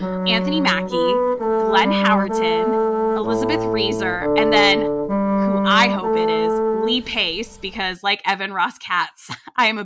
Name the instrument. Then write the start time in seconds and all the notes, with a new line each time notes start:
bassoon
0.00 F#3
0.89 B3
1.38 A3
1.82 G3
2.27 A3
3.22 A2
4.20 D3
5.07 G3
6.01 A3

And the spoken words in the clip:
Anthony Mackie, Glenn Howerton, Elizabeth Reaser, and then who I hope it is, Lee Pace, because like Evan Ross Katz, I am a